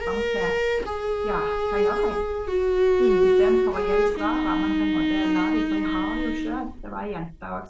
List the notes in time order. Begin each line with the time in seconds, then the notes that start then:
0.00 A#4
0.85 G#4
2.47 F#4
3.73 G#4
4.17 D#4